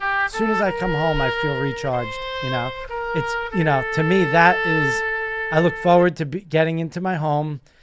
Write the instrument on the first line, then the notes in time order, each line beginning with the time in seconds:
oboe
0.00 G4
0.32 A4
0.64 A#4
1.91 C5
2.89 A#4
3.50 A4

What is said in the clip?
Soon as I come home, I feel recharged. You know, it's, you know, to me, that is, I look forward to getting into my home,